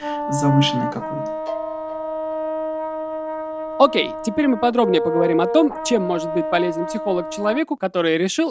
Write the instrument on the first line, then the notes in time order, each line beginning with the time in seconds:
trombone
0.00 D4
0.99 D#4
4.74 A#3
5.72 D#4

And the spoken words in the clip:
с завышенной какой-то. Окей, теперь мы подробнее поговорим о том, чем может быть полезен психолог человеку, который решил